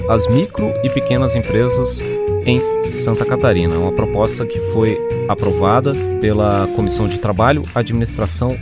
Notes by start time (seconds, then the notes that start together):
0.00 B4
0.51 C#5
1.45 B4
1.97 G#4
2.43 A4
2.91 G#4
4.37 A#4
5.34 G#4
5.81 F#4
6.31 F4